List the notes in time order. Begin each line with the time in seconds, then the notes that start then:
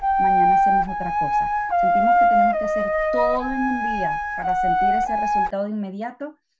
0.00 G5
0.86 G#5
1.71 F5
2.52 D#5
3.38 G#5
4.42 F#5
5.06 G#5